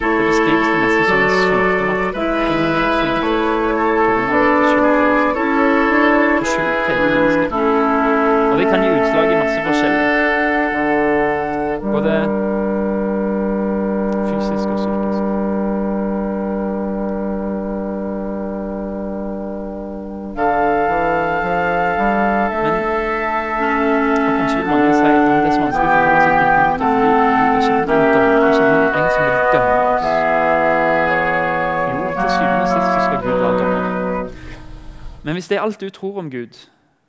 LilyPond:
<<
  \new Staff \with { instrumentName = "flute" } { \time 4/4 \tempo 4 = 56 cis''4 d''4 e''4 cis''4 | d''4 cis''4 b'4 a'4 | e''4 fis''2 g''4~ | g''1~ |
g''2. f''4~ | f''4 e''2 fis''4 | g''4 fis''4 e''4 dis''4 | e''4 cis''2 b'4 | }
  \new Staff \with { instrumentName = "oboe" } { \time 4/4 a'2 b'4. a'8~ | a'8 gis'8 a'4 gis'4 e'4 | a'2. ais'4~ | ais'1~ |
ais'2. a'4~ | a'1 | g'4 a'4 g'8 fis'4. | gis'2 fis'8 e'8 dis'4 | }
  \new Staff \with { instrumentName = "clarinet" } { \time 4/4 e'4 fis'4 e'2 | d'4 e'4. d'8 cis'4~ | cis'4 d'2.~ | d'1~ |
d'1~ | d'2 cis'4 d'4 | b4 c'4 cis'4 b4~ | b2 ais4 fis4 | }
  \new Staff \with { instrumentName = "bassoon" } { \time 4/4 a4 fis4 gis4 a4 | b4 cis'8 d'8 e'8 e8 a4~ | a4 d'4 d4 g4~ | g1~ |
g2. d8 e8 | f8 g8 a2 d4 | e4 a4 ais4 b4 | e2 fis4 b,4 | }
>>